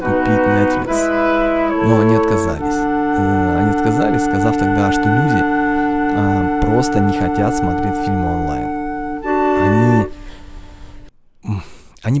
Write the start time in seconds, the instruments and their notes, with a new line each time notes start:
0.00 bassoon B2, clarinet D#4, oboe F#4, flute B4
0.85 bassoon G#3, clarinet E4, oboe B4, flute E5
1.69 oboe A4, flute C#5
1.75 bassoon A3
2.56 bassoon D3, clarinet D4, flute F#5
9.21 bassoon D4, clarinet F#4, flute A5